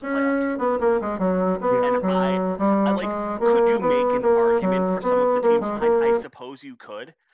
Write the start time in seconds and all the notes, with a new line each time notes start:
0.02 C#4
0.58 B3
0.80 A#3
1.01 G#3
1.18 F#3
1.60 B3
2.02 F#3
2.58 G3
3.01 G#3
3.39 A#3
3.80 B3
4.21 A#3
4.61 F#3
5.01 B3
5.41 A#3
5.60 G#3
5.79 A#3